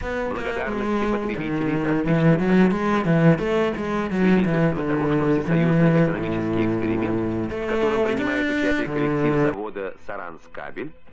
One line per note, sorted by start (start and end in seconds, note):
0.01 0.35 B3
0.36 0.65 A#3
0.65 1.34 G#3
1.36 2.05 D#3
2.05 2.39 E3
2.39 2.71 F#3
2.71 3.05 G#3
3.05 3.38 E3
3.38 3.72 A3
3.77 4.10 G#3
4.10 4.44 F#3
4.45 4.75 E3
4.75 5.44 D3
5.47 6.14 E3
6.14 7.49 A2
7.49 8.17 A3
8.17 8.85 D4
8.85 9.54 D3